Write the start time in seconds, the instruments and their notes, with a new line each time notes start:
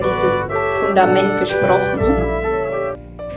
0.00 tuba B3, trombone F#4, horn B4, trumpet D5
0.48 tuba A3, trombone G4, horn C#5, trumpet E5
0.74 tuba G3
0.98 tuba D4, trombone A4, horn D5, trumpet F#5
1.48 tuba G3, trombone B4, trumpet G5
1.95 tuba A3, trombone A4, trumpet E5
2.21 trombone E4
2.43 trombone A4, horn C#5
2.72 trombone G4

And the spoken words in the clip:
dieses Fundament gesprochen.